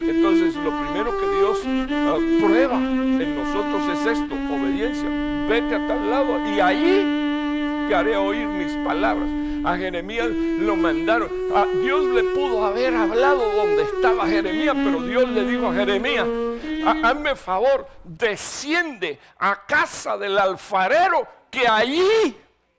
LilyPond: \new Staff \with { instrumentName = "viola" } { \time 4/4 \tempo 4 = 112 e'4 d'4 g'4 c'8 d'8 | e'4 c'4 d'2 | cis'4 d'2.~ | d'1~ |
d'2. e'4~ | e'4 fis'2. | e'8 fis'8 gis'4 fis'8 e'8 dis'8 cis'8 | b2 ais4 dis'4 | }